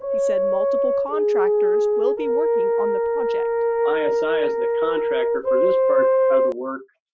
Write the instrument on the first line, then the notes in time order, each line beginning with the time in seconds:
horn
0.00 C#5
1.09 G#4
2.17 A#4
5.43 C5